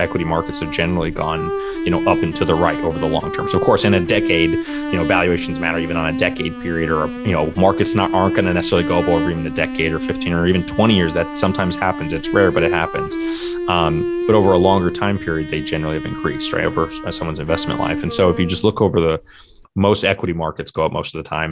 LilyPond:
\new Staff \with { instrumentName = "viola" } { \time 4/4 \tempo 4 = 103 d'2 g'4 e'4 | d'4 c'8 g'4 f'8 e'4 | d'4 c'2 b4~ | b4 e'2 d'4 |
c'2 d'2~ | d'4 e'8 f'8 g'8 e'8 f'4~ | f'2 dis'2~ | dis'2 d'4 ais4 | }